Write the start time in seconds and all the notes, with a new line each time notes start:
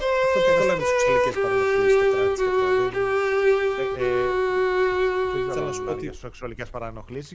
0.00 C5
0.79 B4
1.34 G4
2.38 F#4
2.93 G4
3.98 F#4